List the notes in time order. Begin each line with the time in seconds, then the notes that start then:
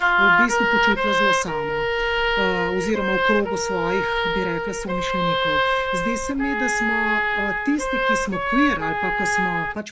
0.00 F4
0.48 A#4
0.96 C5
1.47 A#4
2.94 C5
3.45 A#4
4.87 C5
6.38 G#4
7.78 C5
8.31 C#5
8.79 G#4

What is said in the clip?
v bistvu počutila zelo samo. Uh, oziroma v krogu svojih, bi rekla, somišljenikov. Zdi se mi, da smo uh, tisti, ki smo kvir ali pa ki smo pač